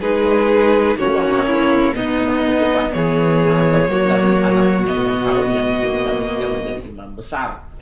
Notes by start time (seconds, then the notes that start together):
0.00 G#3 D#4 G#4 B4
0.96 A#3 C#4 F#4 C#5
1.47 E4
1.95 B3 D#4 D#5
2.92 E3 G#4 C#5
3.88 F#3 A#3 F#4
4.86 B2 B3 D#5
5.82 A#3